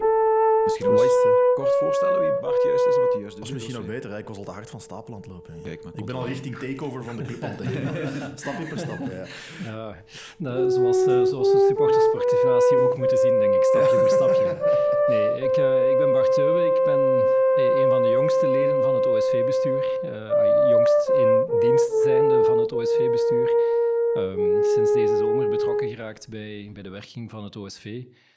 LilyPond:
\new Staff \with { instrumentName = "horn" } { \time 4/4 \tempo 4 = 74 a'4 b'4 cis''4 b'4 | a'1~ | a'1~ | a'4 fis'4 g'8 a'8 b'4 |
c''2 d''4 c''4~ | c''1~ | c''4 d''4 c''8 ais'8 a'4 | ais'2 gis'2 | }